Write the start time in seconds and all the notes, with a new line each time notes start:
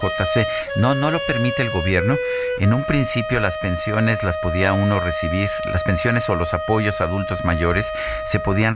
0.00 D#5
0.66 C#5
1.95 B4
2.61 D#5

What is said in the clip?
JC. No, no lo permite el gobierno. En un principio las pensiones las podía uno recibir, las pensiones o los apoyos a adultos mayores se podían